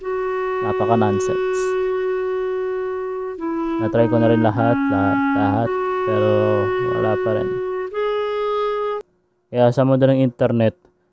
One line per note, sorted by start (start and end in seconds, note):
0.00 3.38 F#4
3.38 3.93 E4
3.93 4.50 D#4
4.53 5.62 C#4
5.62 7.89 F#4
7.90 9.01 G#4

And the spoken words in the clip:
Napaka nonsense. Na-try ko na rin lahat, lahat, lahat. Pero wala pa rin. Kaya sa mundo ng internet,